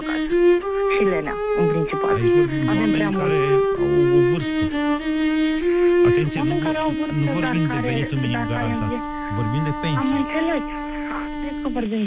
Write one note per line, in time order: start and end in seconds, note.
0.01 0.29 D#4
0.29 0.60 F4
0.61 1.23 G4
1.25 1.88 G#4
1.90 2.20 G4
2.20 2.47 F4
2.47 3.10 D#4
3.13 3.76 G4
3.76 4.38 F4
4.39 4.70 D#4
4.71 4.99 D4
4.99 5.61 D#4
5.61 6.23 F4
6.26 8.13 D#4
8.14 11.86 D4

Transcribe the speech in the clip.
acasă. Și lenea, în principal. Aici vorbim de Avem prea oameni mult. care au o vârstă. Atenție, Oameni nu, care au vârstă, nu dar vorbim de care- venitul minim dar care garantat. vie- Vorbim de Am pensii. înțeles. Am înțeles că vorbim